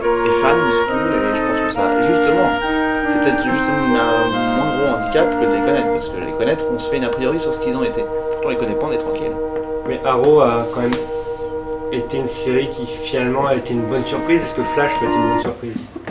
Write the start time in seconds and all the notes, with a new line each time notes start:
0.00 A#3 F4 A#4 C#5
0.85 C4 D#4 D#5
1.31 A4
1.74 A#3 D4 A#4 F5
2.60 D#4 G5
3.03 D4
3.45 C4 C5
3.88 A#3
4.30 G#3 F5
5.15 A#3 D4 A#4
6.01 D#3 D#4 G5
13.74 D#4
14.58 A#5
15.02 D4 F4